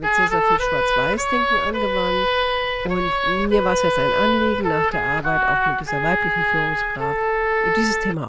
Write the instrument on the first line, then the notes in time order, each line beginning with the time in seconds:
oboe
0.03 G#4
0.30 A4
0.59 B4
1.17 C#5
1.73 B4
2.89 C#5
3.50 B4
4.64 A4
4.92 G#4
5.23 F#4
5.86 G#4
6.99 A4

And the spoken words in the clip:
wird sehr, sehr viel Schwarz-Weiß-Denken angewandt. Und mir war es jetzt ein Anliegen, nach der Arbeit auch mit dieser weiblichen Führungskraft dieses Thema